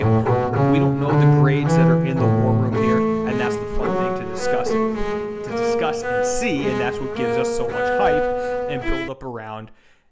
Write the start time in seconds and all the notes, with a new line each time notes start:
0.00 A2
0.27 B2
0.55 C#3
1.11 D3
1.66 E3
2.18 A2
2.75 A3
3.29 G#3
3.87 F#3
4.39 B3
4.69 A3
4.94 G#3
5.49 A#3
6.02 B3
6.62 G#3
7.15 A#3
7.71 B3
8.82 E4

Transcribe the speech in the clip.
And we don't know the grades that are in the war room here. And that's the fun thing to discuss and to discuss and see. And that's what gives us so much hype and build up around